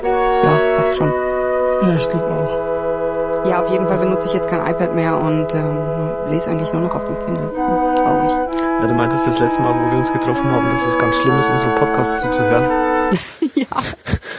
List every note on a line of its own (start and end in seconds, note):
0.00 0.94 A#3
0.00 1.87 F#4
0.00 0.96 C#5
0.00 0.49 F#5
0.49 0.96 E5
0.94 1.88 B3
0.94 10.34 B4
0.94 1.90 D#5
1.87 6.57 E3
1.87 7.50 G#4
1.87 7.52 E5
6.58 7.52 G#3
7.51 8.45 B3
7.51 8.44 D#4
7.51 8.46 F#5
8.45 9.39 E4
8.45 12.20 E4
8.45 11.25 G#5
9.41 10.30 D#4
10.30 10.77 C#4
10.30 12.21 C#5
10.77 11.24 B3
11.25 12.20 A3
11.25 13.13 F#5
12.20 13.13 B3
12.20 13.13 D#4
12.20 12.68 B4
12.68 13.13 A4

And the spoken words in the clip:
ja, passt schon. Ja, ich glaube auch. Ja, auf jeden Fall benutze ich jetzt kein iPad mehr und ähm, lese eigentlich nur noch auf dem Kindle. Hm, traurig. Ja, du meintest das letzte Mal, wo wir uns getroffen haben, dass es ganz schlimm ist, unseren Podcast zuzuhören. ja.